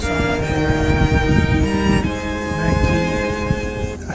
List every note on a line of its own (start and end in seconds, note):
0.00 0.43 A#3
0.00 0.43 D4
0.00 2.03 A#4
0.00 0.41 F5
0.42 1.24 D#3
0.42 3.96 D#4
0.42 1.63 G5
1.25 1.62 D#4
1.62 2.03 G3
1.62 2.03 A#5
2.03 3.96 G#3
2.03 3.96 C5
2.03 3.96 G#5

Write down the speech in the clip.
são é, né, que a